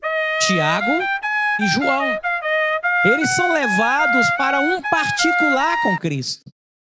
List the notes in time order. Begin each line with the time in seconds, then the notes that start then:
0.02 D#5
0.80 F5
1.00 G5
1.22 G#5
1.60 G5
1.80 F5
1.99 D#5
2.23 F5
2.41 D#5
2.83 F5
3.20 F#5
3.60 G#5
3.98 F5
4.37 F#5
4.83 G#5
5.18 F5
5.58 A#5